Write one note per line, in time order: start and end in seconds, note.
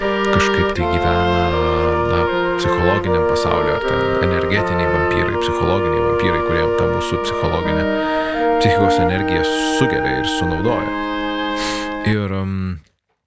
0.00 0.75 G3
0.00 0.75 G4
0.00 0.75 A#4
0.00 0.75 D5
0.75 1.52 A3
0.75 3.78 F4
0.75 1.89 C5
0.75 1.50 F5
1.50 2.28 A#3
1.50 2.26 D5
1.90 2.63 A#4
2.27 3.06 F3
2.27 3.03 C5
2.63 3.01 A4
3.04 3.41 A#3
3.04 4.55 A#4
3.04 3.80 D5
3.41 3.79 A3
3.80 4.54 C4
3.80 4.54 G4
3.80 5.31 D#5
4.54 5.30 F3
4.54 7.58 F4
4.54 5.31 A4
5.31 7.21 A#3
5.31 10.63 A#4
5.31 7.59 D5
7.21 7.59 G#3
7.59 7.99 G3
7.59 8.73 D#4
7.59 8.33 D#5
7.99 8.36 D#3
8.33 9.12 A#3
8.33 9.08 F5
8.73 9.10 D4
9.08 10.64 D#3
9.08 12.13 D#4
9.08 10.60 G5
10.63 12.13 G#3
10.63 12.13 C5
10.63 12.13 G#5